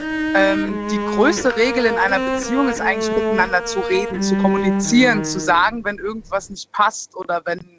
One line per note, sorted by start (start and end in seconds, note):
0.00 0.68 D#4
0.68 1.37 G#3
1.40 2.08 A#3
2.08 2.42 C4
2.42 2.76 A#3
2.78 3.45 A3
3.45 4.14 A#3
4.16 4.83 G3
4.83 5.52 D#3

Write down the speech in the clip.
Ähm, die größte Regel in einer Beziehung ist eigentlich miteinander zu reden, zu kommunizieren, zu sagen, wenn irgendwas nicht passt oder wenn,